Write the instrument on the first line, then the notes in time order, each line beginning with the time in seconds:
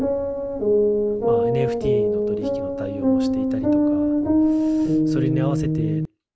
tuba
0.00 C#4
0.60 G#3
1.21 A#3
1.81 G#3
2.41 C#4
3.02 C4
3.63 D4
4.25 D#4
4.85 D#3